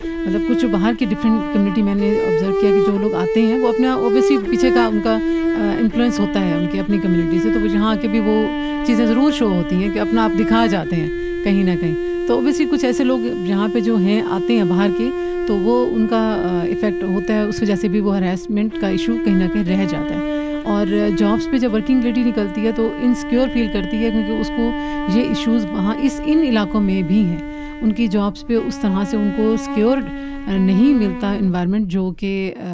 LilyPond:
\new Staff \with { instrumentName = "viola" } { \time 4/4 \tempo 4 = 61 e'4 d'4 a'8 g'8 a'4 | g'8 f'8 e'4 d'4 e'4 | d'2 e'4 f'4~ | f'1~ |
f'2. e'4 | d'4 e'4 d'2~ | d'1~ | d'4 cis'2 b4 | }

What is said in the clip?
مطلب کچھ جو باہر کی ڈفرینٹ کمیونٹی میں نے آبزرو کیا کہ جو لوگ آتے ہیں وہ اپنا اوبیسلی پیچھے کا ان کا انفلوئنس ہوتا ہے ان کی اپنی کمیونٹی سے، تو وہ یہاں کے بھی وہ چیزیں ضرور شو ہوتی ہیں کہ اپنا آپ دکھا جاتے ہیں کہیں نہ کہیں۔ تو اوبیسلی کچھ ایسے لوگ یہاں پہ جو ہیں، آتے ہیں باہر کے، تو وہ ان کا افیکٹ ہوتا ہے، اس وجہ سے بھی وہ ہراسمنٹ کا ایشو کہیں نہ کہیں رہ جاتا ہے۔ اور جابس پہ جب ورکنگ لیڈی نکلتی ہے تو انسیکیور فیل کرتی ہے کیونکہ اس کو یہ ایشوز وہاں اس ان علاقوں میں بھی ہیں۔ ان کی جابس پہ اس طرح سے ان کو سیکیورڈ نہیں ملتا انوائرمنٹ جو کہ